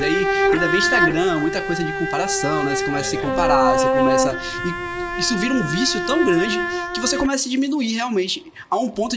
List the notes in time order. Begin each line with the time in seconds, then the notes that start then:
0.00 G4
0.56 F4
1.11 G4
3.23 C4
4.30 F4